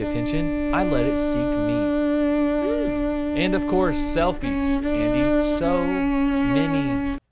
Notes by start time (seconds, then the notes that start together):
0.00 D4
4.42 C#4
4.82 D4
5.61 C#4